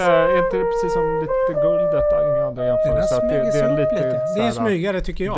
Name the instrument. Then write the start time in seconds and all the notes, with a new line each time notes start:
horn
0.02 C5
0.50 A#4
1.27 C5
1.54 D5
2.57 D#5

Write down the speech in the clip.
eh, är inte det precis som lite guldet, inga andra har jämförelser? att det, det sig är lite, lite. Det är smygare tycker jag.